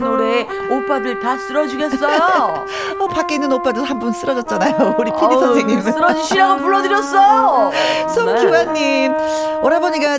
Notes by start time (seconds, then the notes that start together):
0.00 C4
0.48 G4
3.05 F4
4.45 D#4
5.39 C#4
5.83 D#4
6.33 C#4
7.26 C4
7.54 C#4
7.73 D#4
8.20 A#3
8.65 D#4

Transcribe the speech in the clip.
노래에 오빠들 다 쓰러주겠어요. 어, 밖에 있는 오빠도 한분 쓰러졌잖아요. 우리 PD 어우, 선생님. 쓰러지시라고 불러드렸어요. 송규환님, 오라버니가